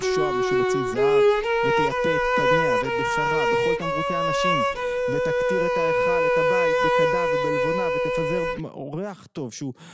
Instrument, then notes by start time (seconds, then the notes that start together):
violin
0.01 F#4
0.95 G#4
1.43 A#4
1.90 B4
2.83 A#4
3.81 C#5
4.75 B4